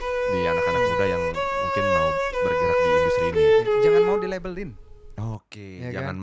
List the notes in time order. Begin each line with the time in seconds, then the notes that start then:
0.00 B4
1.34 C#5
2.32 B4
3.34 A4
3.65 G#4